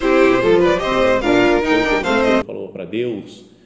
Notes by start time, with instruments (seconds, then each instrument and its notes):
0.00 bassoon C4, viola E4, violin G4 C5
0.41 bassoon F3, viola F4, violin A4
0.59 violin B4 D5
0.77 viola G4, violin C5 D#5
0.83 bassoon C4
1.21 bassoon D4, viola F4, violin A#4 F5
1.62 bassoon D#4, viola D#4, violin G5
1.83 viola D4
2.02 bassoon A3, viola C4, violin C5 F5
2.22 violin D#5